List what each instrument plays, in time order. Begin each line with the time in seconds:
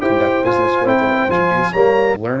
0.00 tuba E4, trombone G4, horn C5, trumpet G5
0.44 tuba F4, trombone F4, trumpet G#5
0.84 tuba C4, trombone E4, trumpet G5
1.29 tuba F3, trombone F4, trumpet G#5
1.71 tuba G3, trombone A#3, horn C#5, trumpet A#5